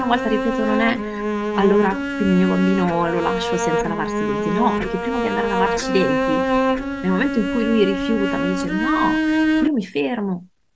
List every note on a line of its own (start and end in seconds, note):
0.00 0.95 C4
0.95 1.91 G#3
1.91 2.88 C#4
2.89 3.85 A#3
3.85 4.82 G#3
4.83 5.80 A#3
5.80 6.77 C4
6.78 8.68 C#4
8.68 9.65 D#4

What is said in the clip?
una volta, ripeto, non è allora quindi mio bambino lo lascio senza lavarsi i denti. No, è che prima di andare a lavarci i denti Nel momento in cui lui rifiuta, mi dice no, io mi fermo,